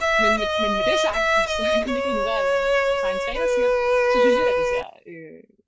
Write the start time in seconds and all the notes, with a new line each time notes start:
0.00 E5
0.37 D#5
1.13 E5
1.46 D#5
1.87 C#5
3.34 B4